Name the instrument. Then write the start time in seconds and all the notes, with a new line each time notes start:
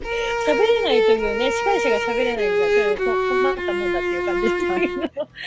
violin
0.03 A#4
0.88 A4
1.18 A#4
2.37 G#4
2.98 F#4
3.56 F4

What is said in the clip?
喋れないというね、司会者が喋れないんじゃ、ちょっとこ困ったもんだっていう感じですけど。